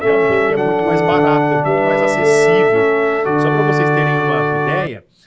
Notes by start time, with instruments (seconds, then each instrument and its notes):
0.00 tuba A3, trombone C#4, horn A4, trumpet E5
0.29 tuba G3
0.55 tuba F#3, trombone D4, trumpet F#5
0.81 tuba E3
1.11 tuba D3
1.64 tuba G3, horn B4, trumpet E5
2.17 tuba A3, horn A4
2.71 trombone C#4
3.24 tuba D3, trombone F#4, trumpet D5